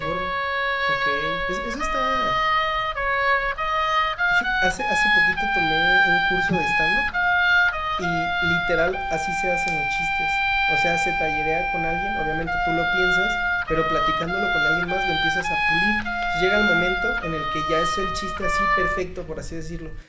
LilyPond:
\new Staff \with { instrumentName = "oboe" } { \time 4/4 \tempo 4 = 101 cis''2. dis''4~ | dis''4 cis''4 dis''4 f''8 fis''8 | gis''4 g''2 gis''4 | f''4 dis''8 f''4. g''4~ |
g''1~ | g''4 f''2 dis''4 | f''4 g''4 gis''4 f''4~ | f''4 dis''2 d''4 | }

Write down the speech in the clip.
forma. Ok, Es- eso está... Hace, hace poquito tomé un curso de stand-up y literal así se hacen los chistes. O sea, se tallerea con alguien, obviamente tú lo piensas, pero platicándolo con alguien más lo empiezas a pulir. Llega el momento en el que ya es el chiste así perfecto, por así decirlo,